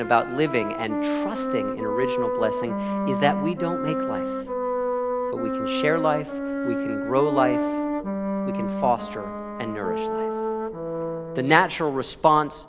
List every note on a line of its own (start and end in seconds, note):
0.00 0.44 F4
0.44 0.87 E4
0.87 1.31 D4
1.31 1.76 C4
1.77 2.66 B3
2.67 3.55 G3
3.55 4.45 C4
4.46 5.34 B3
5.34 6.23 C4
6.26 7.14 C#4
7.14 8.03 D4
8.03 8.93 G3
8.96 9.81 G#3
9.81 10.70 A3
10.71 11.61 E3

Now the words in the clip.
about living and trusting in original blessing is that we don't make life, but we can share life, we can grow life, we can foster and nourish life. The natural response